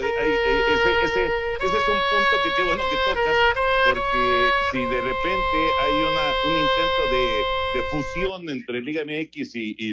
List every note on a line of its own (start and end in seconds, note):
0.02 1.59 A#4
1.59 2.77 C#5
2.77 3.15 C5
3.15 3.54 A#4
3.55 3.94 C5
3.94 4.73 C#5
4.74 8.29 C5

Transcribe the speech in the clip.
Ese, es un punto que qué bueno que tocas, porque si de repente hay una, un intento de, de fusión entre Liga MX y,